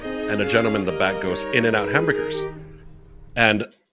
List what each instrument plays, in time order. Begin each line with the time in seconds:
0.00 tuba C4, cello D#4, violin G#4 D#5
0.41 tuba C#4, cello C#4, violin F5
0.85 tuba G3, cello A#3, violin A#4 D#5
1.28 cello D#4, violin C#5
1.72 tuba G#3, violin B4
1.92 violin G#4
2.11 tuba D#3, violin A#4
2.32 violin G4